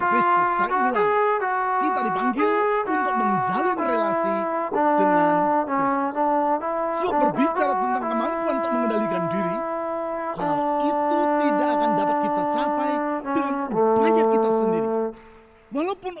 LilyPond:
\new Staff \with { instrumentName = "trombone" } { \time 4/4 \tempo 4 = 127 f'4. fis'8 gis'4 fis'4~ | fis'4 gis'4 fis'2 | e'2 d'2 | cis'4 d'4 e'4 d'8 e'8 |
fis'4 e'2.~ | e'2 d'2~ | d'1 | cis'4 a2. | }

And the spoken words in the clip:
Kristus. Saya ulang, kita dipanggil untuk menjalin relasi dengan Kristus. Sebab berbicara tentang kemampuan untuk mengendalikan diri, hal itu tidak akan dapat kita capai dengan upaya kita sendiri. Walaupun